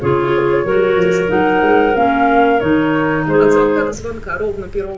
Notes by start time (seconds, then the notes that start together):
0.00 C#3 F4 G#4 C#5
0.64 F#3 F#4 A#4
0.96 F3
1.27 F#3 D#4 F#5
1.62 G#3
1.95 A#3 C#4 F5
2.59 D#3 D#4 C#5
3.26 G#3 G#4 C5